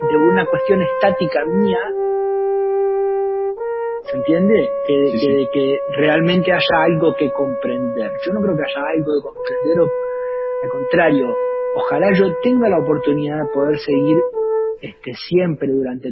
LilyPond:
\new Staff \with { instrumentName = "horn" } { \time 4/4 \tempo 4 = 130 ais'4 c''2 ais'4 | g'2.~ g'8. ais'16~ | ais'8. cis''2.~ cis''16~ | cis''1~ |
cis''1 | ais'16 b'2.~ b'8.~ | b'1~ | b'4 a'4 b'4 a'4 | }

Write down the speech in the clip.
de una cuestión estática mía, ¿se entiende? Que, Sí, que- sí. de que realmente haya algo que comprender. Yo no creo que haya algo que comprender, o, al contrario, ojalá yo tenga la oportunidad de poder seguir este, siempre, durante